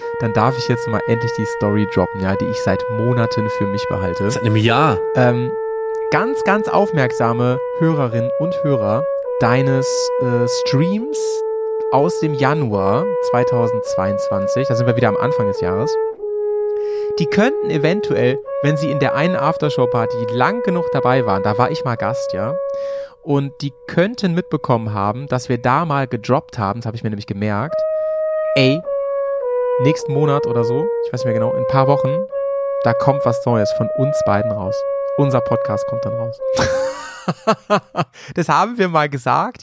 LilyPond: \new Staff \with { instrumentName = "horn" } { \time 4/4 \tempo 4 = 52 ais'2 b'2 | a'2~ a'8 b'8 cis''4 | b'4. a'4. b'4 | cis''4 b'8 a'8 gis'2 |
cis''4 b'2 cis''4 | b'1 | dis''4 cis''8 b'8 ais'4 c''4 | cis''4 dis''4 cis''4. c''8 | }